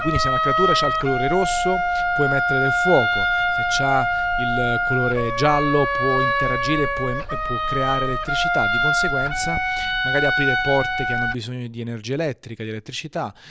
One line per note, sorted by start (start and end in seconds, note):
0.00 1.03 D#5
1.04 5.15 F5
5.15 7.22 C#5
7.28 8.26 D#5
8.26 9.30 F5
9.30 11.35 F#5